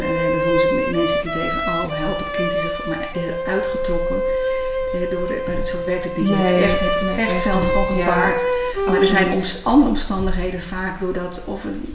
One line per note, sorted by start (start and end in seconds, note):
0.00 0.93 C5
0.93 1.24 D5
1.25 1.88 E5
1.88 3.13 D5
3.13 6.25 C5
6.25 7.18 D5
7.21 8.11 C5
8.11 8.73 B4
8.74 9.36 G4